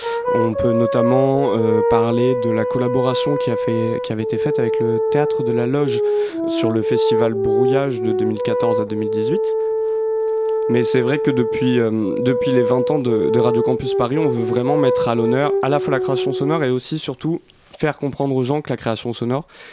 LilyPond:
\new Staff \with { instrumentName = "horn" } { \time 4/4 \tempo 4 = 115 ais'8 b'8 cis''4. b'8 ais'4 | b'1 | a'2. gis'4 | e'4 a'4 g'4 fis'4 |
b'4 a'2.~ | a'2. b'4~ | b'4 a'4. g'8 a'8 fis'8 | b'4 a'8 g'8 fis'2 | }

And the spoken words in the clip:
On peut notamment euh, parler de la collaboration qui, a fait, qui avait été faite avec le Théâtre de la Loge sur le festival Brouillage de 2014 à 2018. Mais c'est vrai que depuis, euh, depuis les 20 ans de, de, Radio Campus Paris, on veut vraiment mettre à l'honneur à la fois la création sonore et aussi surtout faire comprendre aux gens que la création sonore,